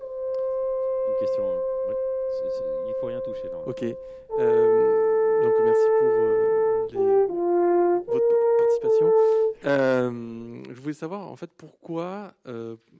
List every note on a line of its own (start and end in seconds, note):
0.00 4.29 C5
4.29 6.92 A4
6.94 7.28 G4
7.28 8.03 F4
8.07 8.81 A#4
8.81 9.56 A4